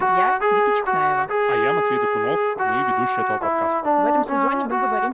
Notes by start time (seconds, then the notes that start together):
0.00 F#4
0.40 G#4
0.86 F#4
1.29 G#4
2.59 F#4
3.41 E4
3.84 D4
4.27 C#4
4.70 F#4